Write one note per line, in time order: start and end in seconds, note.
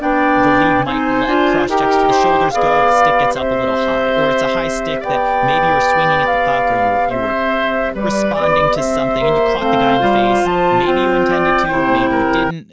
0.00 0.83 B3
0.00 0.83 D4
0.00 0.85 D5
0.00 0.82 G5
0.82 1.25 C4
0.82 1.27 D#4
0.82 1.69 C5
0.82 1.66 G#5
1.26 1.67 D4
1.26 1.69 F4
1.67 2.50 D#4
1.67 2.52 G4
1.67 2.09 A#4
1.67 2.50 G5
2.09 2.50 C5
2.50 3.36 B3
2.50 2.91 G#4
2.50 3.34 D5
2.50 3.33 F5
2.91 9.58 G4
3.34 5.02 C4
3.34 5.00 C5
3.34 5.02 E5
5.00 7.11 B3
5.00 7.08 D5
5.00 6.26 G5
6.26 7.10 F5
7.09 7.94 C4
7.09 7.92 C5
7.09 7.93 E5
7.94 8.36 G3
7.94 8.35 B4
7.94 8.74 D5
8.35 8.77 B3
8.35 8.76 D5
8.74 9.19 C4
8.74 11.26 C5
8.74 9.58 E5
9.19 9.58 A#3
9.58 10.00 A3
9.58 9.99 C4
9.58 10.45 F5
9.99 10.42 G3
9.99 11.66 F4
10.44 10.85 F3
10.44 10.86 A5
10.85 11.68 C4
10.85 12.51 G5
11.30 11.67 D5
11.67 12.51 C3
11.67 12.51 E4
11.67 12.09 C5
12.11 12.51 A#4